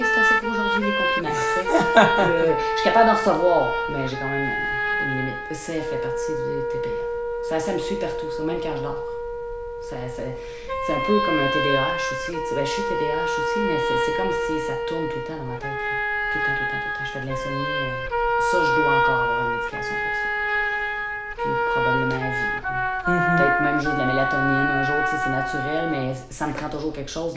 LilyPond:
\new Staff \with { instrumentName = "oboe" } { \time 4/4 \tempo 4 = 73 a'8 ais'8 c''8 a'8 ais'4 a'4 | ais'4 gis'2 ais'4~ | ais'1~ | ais'4 c''2 ais'4~ |
ais'2. gis'4~ | gis'4 c''4 ais'2 | gis'2 ais'4 gis'8 fis'8 | f'4 fis'2. | }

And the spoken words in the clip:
c'est assez pour aujourd'hui les compliments. je suis capable d'en recevoir, mais j'ai quand même euh, une limite. Ça fait partie du TPA. Ça, me suit partout, ça, même quand je dors. Ça, c'est un peu comme un TDAH aussi. Ben, je suis TDAH aussi, mais c'est comme si ça tourne tout le temps dans ma tête. Tout le temps, tout le temps, tout le temps. Je fais de l'insomnie. Euh, ça, je dois encore avoir une médication pour ça puis probablement à vie. Mm-hmm. Peut-être même juste de la mélatonine un jour, c'est naturel, mais ça me prend toujours quelque chose.